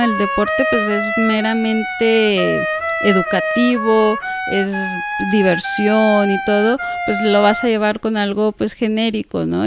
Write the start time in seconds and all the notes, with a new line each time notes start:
0.00 C#5
0.45 D#5
0.89 E5
1.38 F#5
2.36 D#5
2.80 E5
3.25 D#5
3.74 C#5
4.21 F#5
4.71 G#5
5.62 G5
6.77 F5